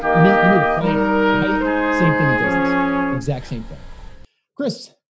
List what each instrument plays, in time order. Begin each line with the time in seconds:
0.00 bassoon D#3, clarinet A#3, oboe G4, flute D#5
0.80 bassoon G3, clarinet D#4, flute A#4, oboe A#4
1.60 bassoon G#3, oboe G#4, flute C5
2.40 bassoon F3, clarinet C#4, flute C#5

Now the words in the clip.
You need you need a plan, right? Same thing in business, exact same thing. Chris,